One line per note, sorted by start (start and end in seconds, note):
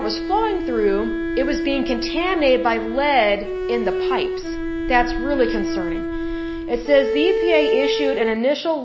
0.00 3.43 E4
3.43 4.41 F#4
4.42 6.85 E4
6.85 8.32 A4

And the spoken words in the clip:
was flowing through, it was being contaminated by lead in the pipes. That's really concerning. It says the EPA issued an initial